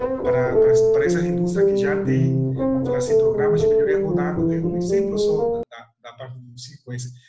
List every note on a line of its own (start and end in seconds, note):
0.00 0.23 C4
0.24 0.49 B3
0.53 1.04 A3
1.04 1.55 F3
1.55 2.04 G3
2.04 2.56 C3
2.58 2.84 C4
2.85 3.07 B3
3.07 3.33 A3
3.33 3.59 G#3
3.59 3.85 A3
3.85 4.09 G3
4.09 4.34 F3
4.36 4.62 E3
4.63 4.88 F3
4.88 5.13 G3
5.13 5.38 G#3
5.38 5.63 A#3